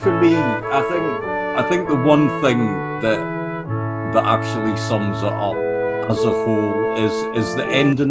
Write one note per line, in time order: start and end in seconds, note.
0.01 0.61 A2
0.01 0.32 C#4
0.01 0.62 E4
0.01 0.30 A4
0.30 0.61 D4
0.30 0.60 B4
0.61 0.92 A3
0.61 1.22 E4
0.61 3.07 A4
0.61 1.20 C#5
0.92 1.22 G#3
1.20 1.83 F#3
1.20 1.85 D4
1.20 1.82 D5
1.83 2.45 E3
1.83 2.42 E4
1.83 2.44 C#5
2.42 3.06 D3
2.42 3.03 F#4
2.42 3.67 B4
3.07 3.66 E3
3.07 3.64 E4
3.07 3.67 G#4
3.64 5.49 A2
3.64 5.47 C#4
3.64 7.34 E4
3.64 5.50 A4
5.49 6.10 G#3
5.49 6.13 B3
5.49 6.11 B4
6.13 7.33 A3
6.13 7.93 A3
6.13 7.35 C#5
7.33 7.64 F3
7.33 7.63 F4
7.33 7.93 D5
7.63 7.93 E3
7.63 7.93 G4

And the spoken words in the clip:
for me, I think I think the one thing that that actually sums it up as a whole is is the ending